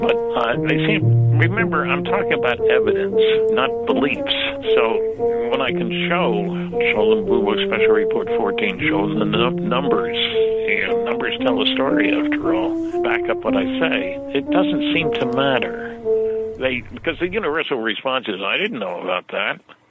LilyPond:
\new Staff \with { instrumentName = "tuba" } { \time 4/4 \tempo 4 = 116 ais4 dis4 ais,4 f4 | ais4 a8 g8 a4 ais8 c'8 | cis'4 a4 ais4 f4~ | f4 ais8 a8 g4 a4 |
ais4 dis4 f4 ais4 | a4 ais4 c'4 d'4 | e'4 f'4 c'4 cis'4 | d'4 ais2 a4 | }